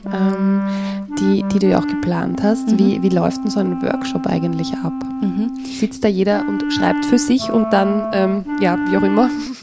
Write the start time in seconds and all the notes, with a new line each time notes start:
0.00 G3
1.08 D4
1.34 G3
1.60 D4
2.11 C4
6.30 D4
7.35 A3
8.44 D4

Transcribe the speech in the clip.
Ähm, die, die du ja auch geplant hast. Mhm. Wie, wie läuft denn so ein Workshop eigentlich ab? Mhm. Sitzt da jeder und schreibt für sich und dann, ähm, ja, wie auch immer,